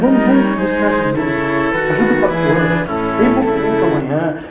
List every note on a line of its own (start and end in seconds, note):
0.00 0.57 G3
0.00 1.14 D#4
0.00 0.56 A#4
0.00 0.31 D#5
0.31 0.60 C#5
0.56 1.14 G#3
0.56 1.13 G#4
0.56 1.17 C5
1.14 1.71 C#3
1.14 1.74 E4
1.14 2.29 A4
1.14 1.71 C#5
1.71 2.29 D#3
1.71 2.29 F#4
1.71 2.85 B4
2.29 2.86 E3
2.29 2.56 E4
2.29 2.87 G#4
2.56 2.85 D4
2.85 3.45 A2
2.85 3.42 C#4
2.85 3.43 E4
2.85 4.00 A4
3.43 4.00 C#3
3.43 4.00 A3
3.43 4.00 E4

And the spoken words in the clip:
vamos, vamos buscar Jesus. Ajuda o pastor. Vem para o culto amanhã.